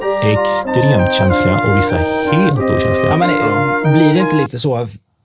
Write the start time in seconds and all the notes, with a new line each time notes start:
0.00 G3 G4 D5 A#5
0.34 F4
0.62 C4 D#4 C5 A5
0.98 G5
1.28 D4 F4 F5
1.59 A#4
1.88 D#4 G5
2.24 D4 F4
2.55 C4 G4 C5 D#5
3.19 D4 F4 A#4 F5
3.82 D#4 G5
4.15 F4 G#5